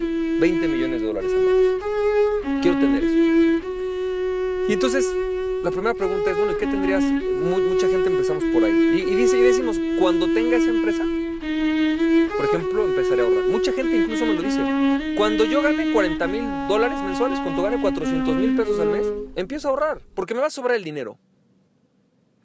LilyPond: \new Staff \with { instrumentName = "viola" } { \time 4/4 \tempo 4 = 100 e'2 fis'4 gis'4 | cis'4 e'4 fis'2~ | fis'2 gis'4 cis'4 | fis'2 e'4 fis'4 |
e'2. dis'4 | e'8 gis'8 fis'2 e'8 dis'8 | cis'4 dis'2 cis'4~ | cis'2 c'4 gis4 | }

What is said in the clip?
20 millones de dólares anuales. Quiero tener eso. Y entonces, la primera pregunta es, bueno, ¿y qué tendrías? mucha gente empezamos por ahí. Y, y decimos, cuando tenga esa empresa, por ejemplo, empezaré a ahorrar. Mucha gente incluso me lo dice. Cuando yo gane 40 mil dólares mensuales, cuando gane 400 mil pesos al mes, empiezo a ahorrar, porque me va a sobrar el dinero